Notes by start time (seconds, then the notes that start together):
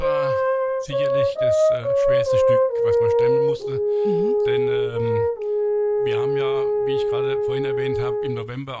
0.00 C5
0.89 C#5
1.35 D#5
1.82 C#5
2.25 C5
2.69 A#4
3.60 G#4
4.92 A#4
5.36 G#4